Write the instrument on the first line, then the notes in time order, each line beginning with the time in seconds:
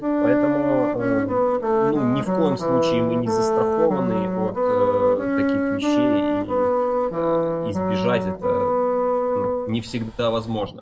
bassoon
0.00 D4
0.97 C#4
1.27 B3
1.61 A3
1.94 G#3
2.25 F#3
2.58 E3
3.25 A3
3.88 F#3
4.53 B3
5.16 C#4
5.80 D4
6.47 B3
7.10 E3
7.73 F#3
8.40 B3